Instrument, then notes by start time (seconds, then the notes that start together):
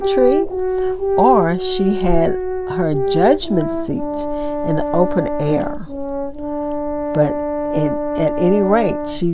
horn
0.00 G4
0.50 F#4
0.98 G4
1.46 F#4
2.90 G4
3.43 E4
3.88 D4
5.86 C#4
6.33 D4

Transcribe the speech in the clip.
tree or she had her judgment seat in the open air. But in, at any rate, she